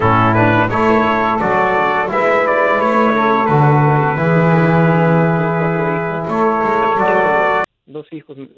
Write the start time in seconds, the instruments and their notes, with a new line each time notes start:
0.00 double bass A2, trombone C#4, saxophone E4, trumpet A4
0.33 trombone D4, trumpet B4
0.69 double bass A3, trombone E4, saxophone A4, trumpet C#5
1.39 double bass F#3, trombone F#4, trumpet D5
2.07 double bass G#3, trombone E4, saxophone B4, trumpet E5
2.46 trumpet D5
2.78 double bass A3, trumpet C#5
3.14 saxophone A4
3.46 double bass D3, trombone F#4, trumpet B4
4.16 double bass E3, trombone E4, saxophone G#4
6.27 double bass A3, saxophone A4, trumpet C#5
6.63 double bass G#3
6.97 double bass F#3, trombone F#4, trumpet D5